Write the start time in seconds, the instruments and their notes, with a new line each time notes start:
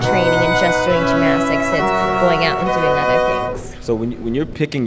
0.00 double bass B2, trombone D#4, oboe B4, violin F#5
0.89 double bass C#4, trombone E4, violin E5
1.77 double bass F#3, trombone F#4, oboe A#4
2.64 double bass B3, oboe B4, violin D#5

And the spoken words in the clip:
training and just doing gymnastics. It's Right. going out and doing other things. So when you, when you're picking